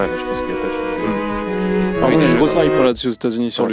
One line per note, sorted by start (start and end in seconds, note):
0.00 0.48 B3
0.00 1.91 D#4
0.00 0.98 F#4
0.00 1.91 B4
0.51 1.00 A#3
0.98 1.46 G#3
0.98 2.43 G#4
1.46 1.94 F#3
1.91 2.41 E3
1.91 2.41 E4
1.91 2.40 C#5
2.41 2.87 D#3
2.41 2.87 F#4
2.41 2.87 C5
2.41 2.87 D#5